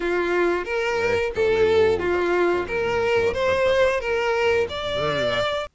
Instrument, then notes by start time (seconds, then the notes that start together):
violin
0.00 F4
0.65 A#4
1.35 A4
1.99 F4
2.67 A#4
3.33 C5
4.00 A#4
4.69 D5